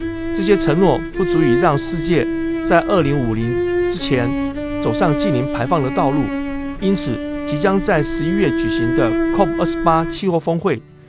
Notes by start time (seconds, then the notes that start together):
0.00 E4
1.13 F4
1.71 E4
3.40 F4
3.98 C#4
4.54 D4
5.63 C#4
6.80 D4
7.92 E4